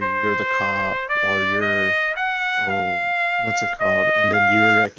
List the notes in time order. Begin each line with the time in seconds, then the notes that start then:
0.00 C5
1.08 D5
1.60 D#5
2.15 F#5
2.69 F5
3.79 D#5
4.33 F5